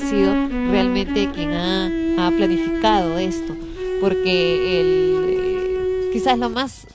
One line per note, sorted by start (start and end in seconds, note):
0.00 0.50 C#4
0.50 1.04 B3
1.07 1.33 C#4
1.36 1.62 D4
1.62 3.75 E4
3.75 6.54 F#4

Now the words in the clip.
sido realmente quien ha, ha planificado esto, porque el, eh, quizás lo más